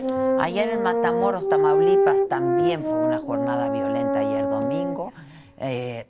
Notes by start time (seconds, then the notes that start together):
0.00 C4
0.46 A#3
1.37 G4
2.29 F4
2.75 D#4
3.21 C#4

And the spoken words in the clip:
Ayer en Matamoros, Tamaulipas, también fue una jornada violenta. Ayer domingo, eh,